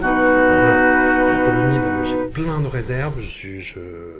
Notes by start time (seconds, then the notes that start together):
0.00 B2 D#4 F#4 B4